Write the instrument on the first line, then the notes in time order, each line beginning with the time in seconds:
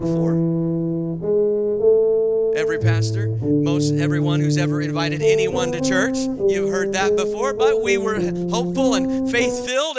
tuba
0.00 E3
1.21 G#3
1.79 A3
2.81 A2
3.41 D3
5.19 A3
5.51 B3
5.78 C4
6.38 G3
6.99 G#3
7.57 A3
7.84 G3
8.16 F3
8.75 C4
9.38 B3